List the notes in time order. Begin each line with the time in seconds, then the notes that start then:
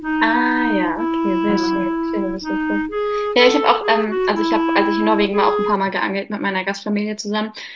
0.00 D#4
0.94 E4
2.41 D#4
2.89 G#4
3.35 A4
3.81 G#4
4.08 F#4
4.32 E4
5.30 G#4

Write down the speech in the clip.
Ah ja, okay, sehr genau. schön. Schöne Geschichte. Ja, ich habe auch, ähm, also ich habe, als ich in Norwegen war, auch ein paar Mal geangelt mit meiner Gastfamilie zusammen.